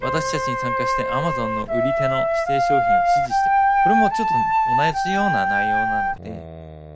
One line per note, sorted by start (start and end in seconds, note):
0.00 1.65 C5
1.67 2.45 E5
2.45 3.27 F5
3.29 4.09 G5
4.09 4.92 A5
4.92 6.16 G5